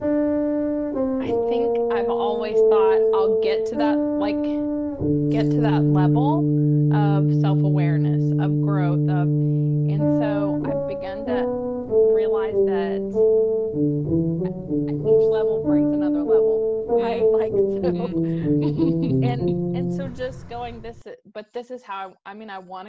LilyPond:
\new Staff \with { instrumentName = "tuba" } { \time 4/4 \tempo 4 = 96 d'4. c'8 ais2 | a2 d'2 | d1~ | d1 |
d'4 cis'4 b4 a4 | g4 a4 d8 e8 fis8 d8 | a4 d'4 a4 ais8 a8 | g8 f8 e8 d8 e8 c8 f4 | }